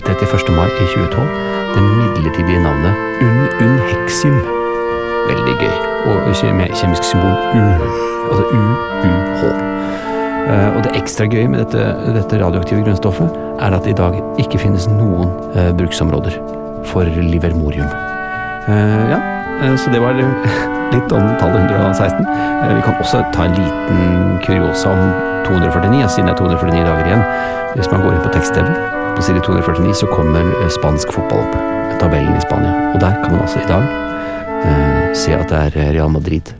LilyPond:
<<
  \new Staff \with { instrumentName = "flute" } { \time 4/4 \tempo 4 = 54 e''4. d''8 c''2 | d''4 e''4 f''4 d''4 | e''2 d''2~ | d''1~ |
d''2. e''4 | fis''4 e''2 dis''4 | e''4 cis''4 d''2 | e''4 fis''4 e''2 | }
  \new Staff \with { instrumentName = "oboe" } { \time 4/4 c''4 ais'4 a'2 | ais'2 c''4 ais'4~ | ais'4 a'8 g'8 f'2~ | f'1 |
fis'4 g'4. fis'8 g'4 | fis'4 b'4 fis'2 | g'4 fis'2 b'4 | a'2 b'4 a'4 | }
  \new Staff \with { instrumentName = "clarinet" } { \time 4/4 g'4. f'8 e'4 f'4~ | f'4 g'4 f'2 | d'4 cis'4 a2~ | a1~ |
a4 b8 c'8 d'4 cis'4 | d'2 cis'4 b4~ | b4 cis'4 d'8 e'8 fis'4 | e'4 d'2 cis'4 | }
  \new Staff \with { instrumentName = "bassoon" } { \time 4/4 c'4 g4 a4 f4 | ais4 a8 g8 a4 ais4 | g4 a4 d2~ | d1~ |
d4 g8 a8 b4 a8 g8 | d'4 gis4 ais4 b4~ | b4 ais4 b2 | cis'4 d'4 gis4 a4 | }
>>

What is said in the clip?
31. mai i 2012 det midlertidige navnet un-unhexium. Veldig gøy. Og med kjemisk symbol U. Altså UUH. Eh, og det ekstra gøye med dette, dette radioaktive grunnstoffet er at det i dag ikke finnes noen eh, bruksområder for livermorium. Eh, ja, eh, så det var litt om tallet 116. Eh, Vi kan også ta en liten kuriosa om 249, ja, siden det er 249 dager igjen. Hvis man går inn på tekst-TV, på side 249 så kommer eh, spansk fotball opp. Tabellen i Spania. Og der kan man altså i dag se at det er Real Madrid